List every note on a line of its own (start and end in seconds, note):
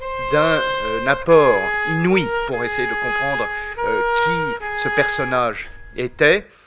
0.00 1.25 C5
1.28 2.09 G#4
2.09 2.51 A#4
2.52 3.76 G#4
3.76 4.59 A#4
4.60 5.43 G#4